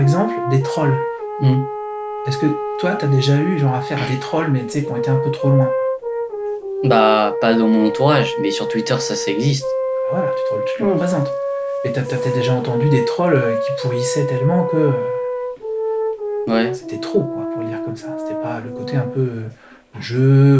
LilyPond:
\new Staff \with { instrumentName = "horn" } { \time 4/4 \tempo 4 = 100 f'4 ais'4 gis'2~ | gis'1 | ais'4 c''4 ais'8 gis'8 g'4 | ais'1 |
c''2 cis''2 | b'4 ais'4 cis''4 b'4~ | b'2 a'4 gis'8 fis'8 | e'2 dis'4 b4 | }